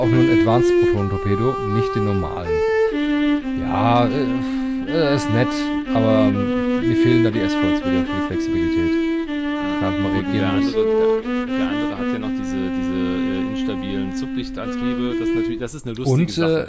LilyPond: \new Staff \with { instrumentName = "viola" } { \time 4/4 \tempo 4 = 123 e'4 f'4 g'2~ | g'4 a'4 d'4 c'4~ | c'2 d'2 | c'4 b4 e'4 d'4 |
c'8 d'8 e'2 d'4~ | d'4 cis'4 a4 b8 c'8 | d'8 b8 c'2.~ | c'2 b4 e'4 | }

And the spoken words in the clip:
auch nur einen Advanced Proton-Torpedo, nicht den normalen. Ja, äh, äh, ist nett, aber ähm, mir fehlen da die S-Foils wieder für die Flexibilität. Ja. Einfach mal reagieren der muss. andere, der, der andere hat ja noch diese, diese äh, instabilen Zublichtantriebe. Das ist natürlich, das ist eine lustige Und, Sache. äh,